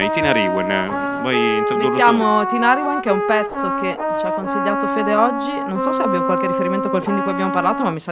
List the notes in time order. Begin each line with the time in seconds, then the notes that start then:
0.00 D#4
0.89 C#4
1.31 G#4
2.19 F#4
3.05 G#4
3.53 C#4
3.98 D#4
4.42 C#4
5.73 C4
7.07 C#4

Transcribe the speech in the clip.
I Tina Riwen. Vuoi introdurlo tu? Mettiamo Tinariwan, che è un pezzo che ci ha consigliato Fede oggi. Non so se abbia qualche riferimento col film di cui abbiamo parlato, ma mi sa